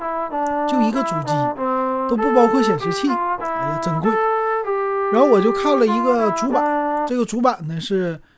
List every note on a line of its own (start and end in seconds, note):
0.00 0.31 E4
0.31 0.93 D4
0.94 1.24 E4
1.24 1.55 D4
1.56 2.17 C4
2.17 2.79 A4
2.80 3.08 G4
3.08 3.39 F4
3.40 4.02 E4
4.04 4.64 A4
4.64 5.87 G4
5.87 6.18 F4
6.18 6.49 E4
6.51 7.11 D4